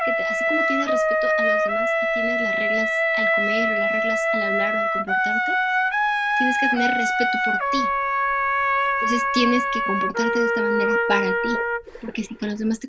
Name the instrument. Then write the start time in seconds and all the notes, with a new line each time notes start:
trumpet
0.00 E5
0.86 D#5
1.68 E5
5.07 F#5
5.91 G#5
6.76 F#5
7.60 C#5
10.14 A#4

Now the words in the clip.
que, así como tienes respeto a los demás y tienes las reglas al comer o las reglas al hablar o al comportarte, tienes que tener respeto por ti. Entonces tienes que comportarte de esta manera para ti, porque si con los demás te